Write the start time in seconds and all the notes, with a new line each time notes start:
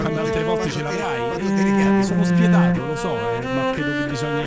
0.00 A3
0.71 A#3
1.40 G3
2.07 F3
2.77 A#3
3.43 C4
3.77 D4
4.09 A#3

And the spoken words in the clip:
quando altre ti, volte ce l'avrai. Ti, ricapita, sono spietato, lo so, eh, ma credo che bisogna